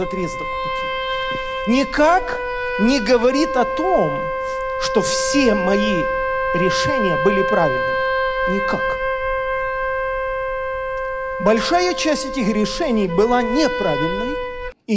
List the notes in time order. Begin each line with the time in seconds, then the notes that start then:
0.00 C5
2.15 B4
3.27 C5
13.08 B4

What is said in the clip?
отрезок пути, никак не говорит о том, что все мои решения были правильными. Никак. Большая часть этих решений была неправильной и